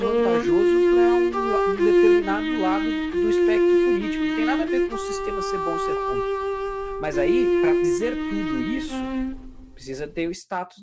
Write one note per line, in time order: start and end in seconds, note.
0.00 0.43 A#3
0.43 1.32 F4
1.32 1.76 G4
1.78 2.22 F4
2.22 3.11 D#4
3.12 4.00 F4
4.00 4.67 D#4
4.67 4.89 F4
4.90 7.13 G4
7.13 8.00 F4
8.00 8.88 D#4
8.88 9.32 C4